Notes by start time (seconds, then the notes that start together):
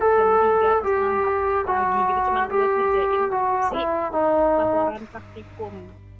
0.00 A4
0.83 G4
1.67 F#4
2.49 G4
3.31 F#4
3.73 E4
4.12 D#4